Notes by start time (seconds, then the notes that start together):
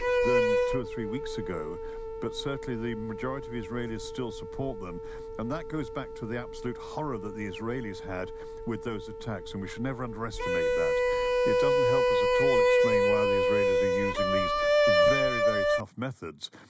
0.00 B4
0.81 A4
10.39 B4
14.15 D5